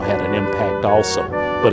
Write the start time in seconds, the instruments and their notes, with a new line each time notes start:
0.00 tuba B3, trombone D4, horn F#4, trumpet B4
0.42 tuba G3, horn B4
0.84 tuba F#3, trombone F#4, horn A#4, trumpet C#5
1.29 tuba B3, trombone D4, horn F#4, trumpet D5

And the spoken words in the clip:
had an impact also. But